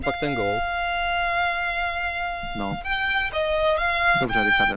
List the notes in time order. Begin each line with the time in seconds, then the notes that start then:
0.02 F5
2.83 G5
3.32 D#5
3.77 F5
4.28 G5